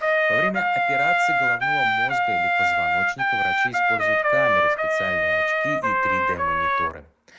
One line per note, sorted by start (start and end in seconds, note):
0.00 0.53 D#5
0.54 1.60 F5
1.60 2.09 G5
2.09 3.16 F5
3.17 3.70 G5
3.73 3.99 F5
3.99 4.23 D#5
4.23 4.76 D5
4.77 5.82 D#5
5.82 6.35 C5
6.37 6.91 C#5